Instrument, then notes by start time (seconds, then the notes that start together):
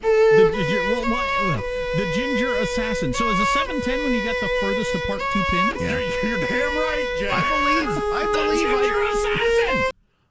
viola
0.03 A4
0.53 B4
1.03 C#5
1.57 B4
3.14 C#5
3.66 B4
5.20 C#5
5.74 B4
7.29 C#5
7.84 G#4
9.41 A#4
9.67 C5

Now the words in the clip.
The ginger. Well, why? Well, the ginger assassin. So, is a seven ten when you got the furthest apart two pins? Yeah. You're, you're damn right, Jack. I believe. I The believe. ginger I, assassin.